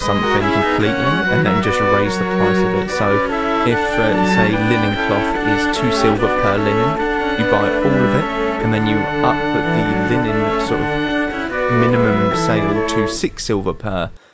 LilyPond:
<<
  \new Staff \with { instrumentName = "oboe" } { \time 4/4 \tempo 4 = 146 dis''4 e''4 fis''4. e''8 | d''4 cis''2 d''4 | e''4 fis''8 g''8 a''4 g''4~ | g''4 fis''4 e''4 d''4 |
e''4 fis''2 e''4~ | e''4 fis''2.~ | fis''4 e''4 fis''2 | d''4 e''4. d''8 cis''4 | }
  \new Staff \with { instrumentName = "flute" } { \time 4/4 b'8 ais'8 gis'4 cis''4 b'8 ais'8 | b'4 ais'2 b'4 | a'2. b'4 | a'2~ a'8 g'8 fis'8 d'8 |
a'2 b'2 | a'1~ | a'1 | b'2 a'8 gis'8 a'4 | }
  \new Staff \with { instrumentName = "cello" } { \time 4/4 gis'8 fis'8 e'8 dis'8 cis'4 fis'4~ | fis'1 | e'4 d'4. cis'8 d'4 | e'4 d'4 cis'4 d'8 g'8 |
cis'4 d'2. | cis'4 d'2.~ | d'4. cis'8 d'4. e'8 | fis'4 b4 e'2 | }
  \new Staff \with { instrumentName = "cello" } { \time 4/4 gis4 cis'8 b8 ais8 gis8 fis4 | b4 fis2 b8 cis'8~ | cis'4 d'4 fis4 b4 | cis'4 d'4 a4 b4 |
a4 d'8 cis'8 b8 a8 g4 | a4 d2~ d8 e8 | fis8 d8 a4 d4 d'8 cis'8 | b8 a8 gis8 fis8 e4 a4 | }
>>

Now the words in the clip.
something completely and then just raise the price of it. So, if, uh, say, linen cloth is two silver per linen, you buy all of it and then you up the linen sort of minimum sale to six silver per